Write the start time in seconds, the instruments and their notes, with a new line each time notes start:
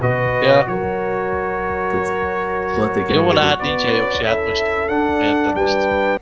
0.00 tuba B2, trombone F#4, horn B4, trumpet D#5
0.67 tuba F#3, horn A#4, trumpet C#5
3.58 tuba B3, horn B4, trumpet D5
3.92 tuba C#4
4.23 trombone E4, horn A4, trumpet E5
4.88 tuba D4, trombone D4, trumpet F#5
5.55 tuba G3, horn B4, trumpet G5